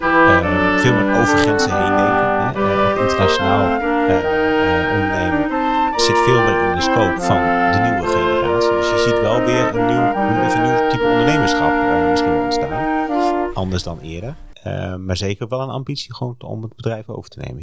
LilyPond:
<<
  \new Staff \with { instrumentName = "flute" } { \time 4/4 \tempo 4 = 142 b'4 d''4 b'4 a'4 | g'2 d''4 dis''4 | f''2 g''2~ | g''4 a''4 ais''4 g''4~ |
g''4 f''2 c''4 | d''2 dis''4 f''4 | g''2 f''2~ | f''2 g''4 f''4 | }
  \new Staff \with { instrumentName = "oboe" } { \time 4/4 g'4 a'4. g'4 fis'8 | d'2 b'4 c''4~ | c''4 ais'2.~ | ais'4 c''4 d''2 |
c''8 g'8 a'2 c''4 | ais'2~ ais'8 a'8 ais'4~ | ais'1~ | ais'1 | }
  \new Staff \with { instrumentName = "clarinet" } { \time 4/4 e'4 d'2~ d'8. c'16 | b2 g'2 | c'4 d'4 dis'2~ | dis'2 f'2 |
e'4 c'2 f'4~ | f'2 dis'4 d'4 | dis'2 d'2~ | d'2 dis'4 f'4 | }
  \new Staff \with { instrumentName = "bassoon" } { \time 4/4 e4 fis4 g4 d4 | g,2 g4 c'8 ais8 | a4 ais4 dis2 | dis'8 d'8 c'4 ais2 |
c'4 f2 a4 | ais2 c'4 ais8 gis8 | g8 f8 dis4 ais2~ | ais2 dis'4 d'4 | }
>>